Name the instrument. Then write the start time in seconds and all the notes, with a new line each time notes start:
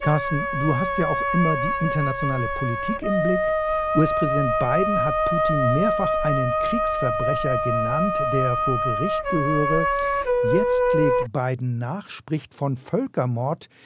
flute
0.00 C#5
3.01 D#5
9.24 C#5
10.25 B4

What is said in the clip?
Carsten, du hast ja auch immer die internationale Politik im Blick. US-Präsident Biden hat Putin mehrfach einen Kriegsverbrecher genannt, der vor Gericht gehöre. Jetzt legt Biden nach, spricht von Völkermord,